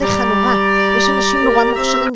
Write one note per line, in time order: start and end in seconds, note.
0.00 1.37 G3
0.00 2.10 G4
0.00 1.74 D5
0.00 2.10 A#5
1.41 1.76 A#3
1.74 2.10 C4
1.74 2.10 E5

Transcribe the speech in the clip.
לך נורא. יש אנשים נורא מוכשרים